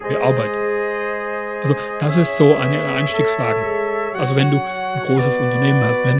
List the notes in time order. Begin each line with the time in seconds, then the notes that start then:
0.00 G#3 G#4 C5 D#5
2.06 C#4 C#5 E5
2.57 B3
3.09 A3 A4
3.61 G#3
4.12 F#3 F#4 F#5
5.17 B3 B4 D5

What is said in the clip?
bearbeite. Also das ist so eine Einstiegsfrage. Also wenn du ein großes Unternehmen hast, wenn